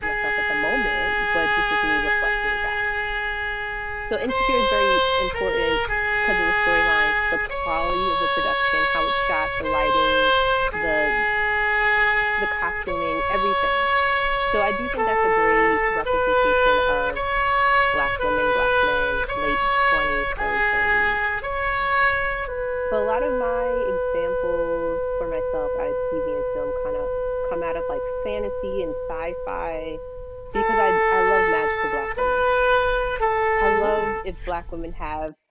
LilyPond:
\new Staff \with { instrumentName = "oboe" } { \time 4/4 \tempo 4 = 56 gis'1 | c''4 ais'8 gis'4. cis''4~ | cis''4 c''4 gis'2 | cis''2 a'4 b'4 |
cis''4 b'4 cis''4 gis'4 | cis''4 b'2.~ | b'1~ | b'8 a'4. b'4 a'4 | }